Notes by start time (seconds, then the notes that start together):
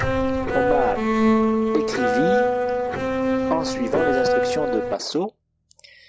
0.00 C4
0.49 B3
0.96 A3
1.95 B3
2.95 C4
3.96 B3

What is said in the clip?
Omar écrivit en suivant les instructions de Passot,